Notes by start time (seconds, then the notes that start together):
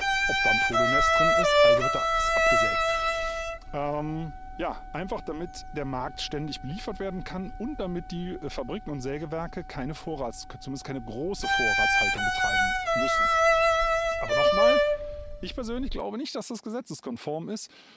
0.00 G5
0.73 E5
1.43 D5
1.80 E5
3.57 F#5
11.43 G5
12.17 F#5
12.85 E5
14.28 D5